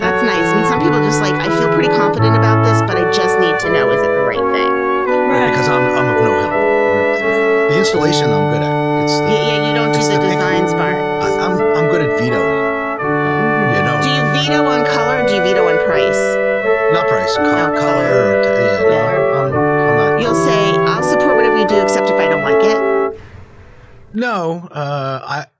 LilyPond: <<
  \new Staff \with { instrumentName = "trumpet" } { \time 4/4 \tempo 4 = 83 cis''4 b'2 a'4 | d''2 cis''4 b'4~ | b'4 e''2 fis''4~ | fis''1 |
e''2 d''2 | fis''2 e''2 | fis''8 e''2~ e''8 d''4 | cis''4 d''4 e''2 | }
  \new Staff \with { instrumentName = "horn" } { \time 4/4 a'2 gis'4 e'4 | a'4 b'4 fis'2~ | fis'4 b'4 a'2~ | a'1~ |
a'1 | d''2. cis''4 | d''2 cis''4 a'4 | g'4 fis'4 b'4 a'8 g'8 | }
  \new Staff \with { instrumentName = "trombone" } { \time 4/4 fis'2 e'8 d'8 cis'4 | fis'4 e'4 cis'4 d'4~ | d'2 cis'4 d'4~ | d'1~ |
d'4 cis'4 fis'2 | a'4 b'2 a'4~ | a'4 b'4 a'8 g'8 fis'4 | e'4 d'2 cis'4 | }
  \new Staff \with { instrumentName = "tuba" } { \time 4/4 fis8 e8 d4 e4 a,4 | fis4 gis4 ais4 b4~ | b8 a8 gis4 a4 d4~ | d2~ d8 e8 fis8 g8 |
a2 d2 | d'8 cis'8 b8 a8 g4 a4 | d'4 g4 a4 d4 | e4 b8 a8 g4 a4 | }
>>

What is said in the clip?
that's nice. I mean, some people just like, I feel pretty confident about this, but I just need to know is it the right thing? Right, because I'm I'm of no help when it, Right. the installation. I'm good at. It's the yeah, yeah, you don't do the, the pic- design part. I, I'm I'm good at vetoing. Uh, Mhm. Yeah, no, do you veto on color or do you veto on price? Not price, co- No, color, color. or t- yeah, no, Yeah. I'm, I'm I'm not. You'll say, I'll support whatever you do, except if I don't like it. No, uh, I.